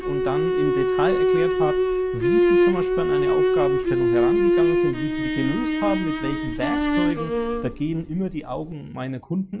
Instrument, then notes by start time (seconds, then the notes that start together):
viola
0.00 F#4
2.20 F4
2.73 F#4
3.84 F4
4.93 D#4
6.61 D4
7.15 A#3